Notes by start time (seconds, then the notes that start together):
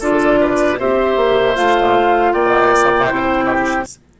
0.00 D4 F4 A4 D5
0.40 B4
0.78 C4 G4 C5 E5
1.16 A#3
1.55 A3 F4 F5
2.32 A#3 D5 G5
3.06 C4 E4 C5
3.44 G4